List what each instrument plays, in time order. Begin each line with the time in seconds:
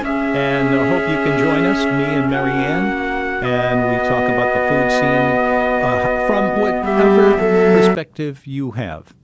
0.00 clarinet C#4, cello C#4, viola G#4, trumpet E5
2.30 cello A#3, viola F#4, trumpet F#5
3.42 cello B3, clarinet B3, trumpet D#5
6.81 cello G3, viola G4, trumpet E5
7.38 cello F#3, viola A4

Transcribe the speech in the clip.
And I hope you can join us, me and Marianne, and we talk about the food scene uh, from whatever perspective you have.